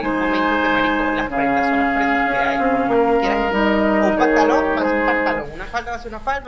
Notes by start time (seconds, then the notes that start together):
0.00 G#3 D#4 C5 G#5
1.28 C#3 C#4 G#4 F5
2.25 C#4
2.58 C4
2.87 A#3 A#4
3.22 G#3
3.50 G3 D#4 D#5
4.16 D#3 G#4 C#5
4.49 G4
4.78 G#3 G#4 C5